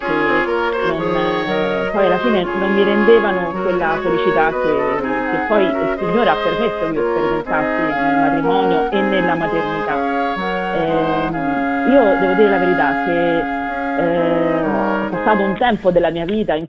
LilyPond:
<<
  \new Staff \with { instrumentName = "flute" } { \time 4/4 \tempo 4 = 123 cis''2. dis''4~ | dis''4 cis''2.~ | cis''4~ cis''16 dis''4 gis''8 fis''8 e''8.~ | e''16 dis''2 cis''4 dis''8.~ |
dis''16 f''4 fis''4 gis''4.~ gis''16~ | gis''16 f''4 fis''2 f''8.~ | f''1~ | f''4 dis''4 cis''4 c''4 | }
  \new Staff \with { instrumentName = "oboe" } { \time 4/4 gis'4 ais'8 c''8 cis''2 | c''4 gis'2~ gis'16 ais'8 b'16~ | b'16 cis''4 b'8 a'8 gis'4. ais'16~ | ais'16 c''2 ais'4 gis'8.~ |
gis'4~ gis'16 ais'4 gis'4 c''8.~ | c''16 cis''2 c''4 gis'8.~ | gis'1~ | gis'2 ais'4 gis'4 | }
  \new Staff \with { instrumentName = "clarinet" } { \time 4/4 f'4. fis'8 gis'4 ais'4 | gis'8 fis'8 f'2~ f'16 fis'8.~ | fis'2~ fis'16 dis'4 e'8 fis'16~ | fis'16 gis'2 f'4 dis'8.~ |
dis'16 cis'2 dis'4 gis'8.~ | gis'4~ gis'16 ais'4 dis'4 cis'8.~ | cis'1~ | cis'4 dis'2. | }
  \new Staff \with { instrumentName = "bassoon" } { \time 4/4 cis'8 c'8 ais4 f4 fis4 | gis4 cis2~ cis16 fis8 gis16~ | gis16 ais4 b4 c'4 cis'8.~ | cis'16 gis2 ais4 c'8.~ |
c'16 cis'4 ais4 c'4 gis8.~ | gis16 cis'4 fis4 gis4 cis8.~ | cis1 | cis'4 c'4 g4 gis4 | }
>>